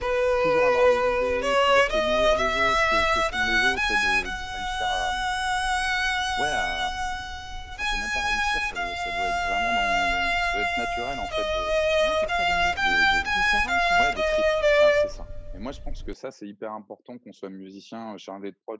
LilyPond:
\new Staff \with { instrumentName = "violin" } { \time 4/4 \tempo 4 = 127 b'2. cis''4 | dis''4 e''2 fis''4 | gis''4 fis''2.~ | fis''1~ |
fis''8 gis''2 f''4.~ | f''1 | dis''2 f''4 g''4 | gis''4 f''4 dis''4 d''4 | }